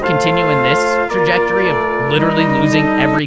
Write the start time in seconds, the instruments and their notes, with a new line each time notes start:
0.00 bassoon A3, cello F4, saxophone C5, trumpet F5
1.06 bassoon A#3, saxophone A#4, trumpet D5
1.63 bassoon A3
2.15 bassoon G3, cello D#4, trumpet D#5
2.69 saxophone A4